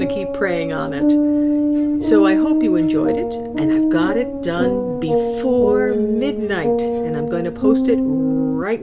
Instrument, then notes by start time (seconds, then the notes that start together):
tuba
0.00 C#4
0.98 D4
2.02 D#4
3.04 A#3
3.54 D#4
4.04 C#4
4.58 B3
5.07 A#3
5.60 G#3
6.61 A#3
7.60 C4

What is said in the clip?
to keep praying on it. So I hope you enjoyed it, and I've got it done before midnight, and I'm going to post it right